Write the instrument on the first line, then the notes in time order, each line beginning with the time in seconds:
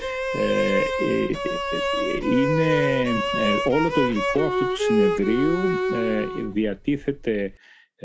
violin
0.00 C5
1.33 C#5
2.21 B4
3.04 C#5
3.70 A#4
3.90 B4
4.15 C#5
4.36 F#4
4.78 G#4
5.21 F#4